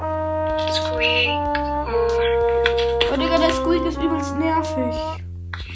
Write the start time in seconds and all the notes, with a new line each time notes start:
0.00 D#4
1.24 D4
1.89 A#3
3.14 C4
3.92 C#4
4.54 D#4